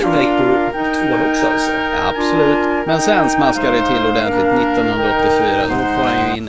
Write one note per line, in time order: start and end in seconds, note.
0.00 0.71 D4
0.00 0.72 F4
0.00 3.55 A#4
0.00 0.72 F5
0.72 2.14 D#4
0.72 2.15 D#4
0.72 2.13 G5
2.13 2.85 D4
2.13 2.84 F4
2.13 2.83 G#5
2.84 4.26 D#4
2.84 3.55 D#4
2.84 3.54 G5
3.54 4.23 G#3
3.54 4.26 C5
3.54 4.95 F5
4.23 4.93 A#3
4.23 4.97 D4
4.23 5.67 A#4
4.95 5.66 D#3
4.95 6.36 D#4
4.95 5.66 G5
5.67 6.36 G#3
5.67 6.36 C5
5.67 6.36 F#5